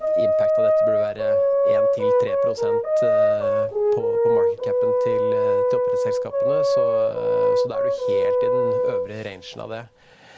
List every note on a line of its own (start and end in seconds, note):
0.00 1.14 D#5
1.17 1.98 C#5
1.98 2.26 B4
2.26 2.55 C#5
2.57 2.83 A#4
2.83 3.40 D#5
3.40 3.69 C#5
3.71 3.99 G#4
3.99 4.56 A#4
4.58 6.29 B4
6.30 7.13 C#5
7.13 7.70 B4
7.71 7.98 C#5
7.98 9.12 B4